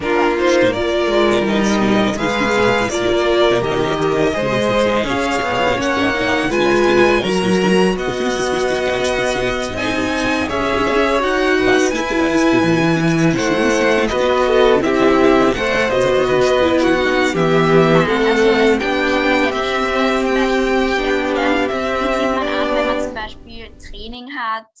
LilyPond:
<<
  \new Staff \with { instrumentName = "violin" } { \time 4/4 \tempo 4 = 83 ais'8 c''8 d''4 dis''4 f''4 | d''4 dis''2 f''4 | fis''4 gis''4 ais''4 fis''4~ | fis''4. gis''4 e''4 fis''8~ |
fis''8 gis''2 fis''4 dis''8~ | dis''8 e''4 fis''8 dis''4~ dis''16 fis''8. | e''4 fis''4 g''4 e''4 | g''4. f''8 e''4 d''4 | }
  \new Staff \with { instrumentName = "violin" } { \time 4/4 f'4 ais'2 b'4 | ais'2 c''4 cis''4~ | cis''4 b'4 ais'4 dis''4~ | dis''2~ dis''8 cis''4. |
b'2~ b'8 c''4 b'8 | a'8 g'4 c''4 b'8. fis'8. | g'4 a'4 g'2~ | g'1 | }
  \new Staff \with { instrumentName = "viola" } { \time 4/4 d'8 dis'8 f'4 dis'4 gis'4 | f'4 g'4 gis'2 | cis'8 dis'8 f'4 fis'2~ | fis'4. dis'4 gis'4 fis'8~ |
fis'8 e'2. fis'8~ | fis'8 e'4 a'8 fis'4 e'8 dis'8 | b4 c'4 d'4 c'4~ | c'4 d'4 c'4 d'4 | }
  \new Staff \with { instrumentName = "cello" } { \time 4/4 ais4. gis8 g4 gis4 | ais4 dis4 gis4 cis'8 b8 | ais4 gis4 fis4 b4~ | b4. c'4 cis'4 dis'8~ |
dis'8 e'4 e4 a4 b8~ | b8 c'4 a8 b2 | e4 a4 b4 c'4~ | c'4 b4 c'4 b4 | }
>>